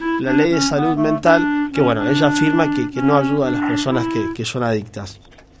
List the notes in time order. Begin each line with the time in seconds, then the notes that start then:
0.00 E4
0.24 D4
0.48 C#4
0.74 B3
0.95 A3
1.22 D4
1.70 C#4
1.95 D4
2.91 C#4
3.41 D4
3.87 E4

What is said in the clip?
la ley de salud mental, que bueno, ella afirma que, que no ayuda a las personas que, que son adictas.